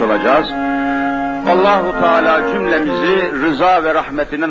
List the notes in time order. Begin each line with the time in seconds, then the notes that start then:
0.00 G#3 D#4 C5 G#5
0.45 C#4 G#4 F5
1.41 G3 A#4 D#5
1.90 A3 C4 F4
2.33 A#3 C#4 C#5
2.61 D#4 G4
2.83 F3 F4 A4 C5